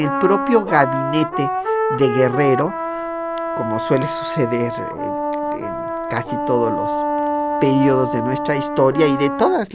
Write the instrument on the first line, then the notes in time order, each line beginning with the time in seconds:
trombone
0.00 C#4
0.68 E4
1.32 F#4
1.65 A4
2.00 G#4
2.32 F#4
2.65 E4
4.95 D4
5.60 E4
6.26 D4
8.91 C#4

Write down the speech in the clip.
el propio gabinete de Guerrero, como suele suceder en, casi todos los periodos de nuestra historia y de todas